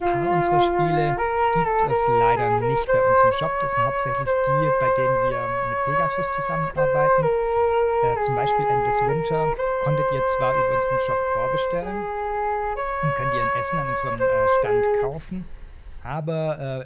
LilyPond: \new Staff \with { instrumentName = "flute" } { \time 4/4 \tempo 4 = 127 f'2~ f'8 ais'4 a'8 | ais'4 gis'8 ais'8 c''4 cis''4~ | cis''4 c''2~ c''16 cis''8.~ | cis''2~ cis''16 c''4 ais'8.~ |
ais'4~ ais'16 gis'2 ais'8.~ | ais'16 c''2.~ c''8.~ | c''4 gis'2 cis''4~ | cis''2 c''4 gis'4 | }